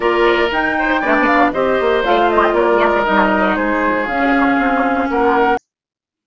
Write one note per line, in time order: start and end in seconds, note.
0.00 0.50 A#3
0.00 0.48 F4
0.00 0.76 A#4
0.00 0.50 D5
0.51 1.01 D#4
0.51 1.03 D#4
0.51 1.26 G5
0.78 1.00 C5
1.00 1.52 B3
1.00 1.53 D4
1.00 1.51 D5
1.26 1.51 F5
1.52 1.79 C4
1.52 2.04 G4
1.52 2.54 C5
1.52 2.03 D#5
1.80 2.04 A#3
2.04 2.53 A3
2.04 3.04 F4
2.04 2.30 F5
2.30 2.53 D#5
2.53 2.78 A#3
2.53 3.56 A#4
2.53 3.04 D5
2.81 3.06 G#3
3.04 3.57 G3
3.04 4.06 D#4
3.04 3.55 D#5
3.55 4.07 G#3
3.55 5.08 G#4
3.55 4.06 C5
4.07 4.57 C#4
4.07 5.57 C#4
4.07 5.09 F5
4.58 5.08 C4
5.10 5.57 A#3
5.10 5.57 A#4
5.10 5.57 F#5